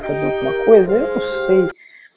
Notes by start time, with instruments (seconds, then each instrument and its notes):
0.00 double bass D#4, horn G4 D#5, oboe G5
0.42 horn A#4
0.84 horn G#4 C5, oboe F5
0.91 double bass G#3
1.29 horn G4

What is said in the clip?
fazer alguma coisa, eu não sei